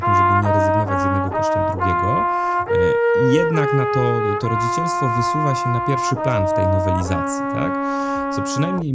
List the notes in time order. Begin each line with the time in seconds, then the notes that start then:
0.01 F4
0.43 D#4
0.86 C#4
1.32 D#4
1.79 F4
2.66 A#4
3.53 G#4
4.42 F4
6.15 D#4
7.04 C#4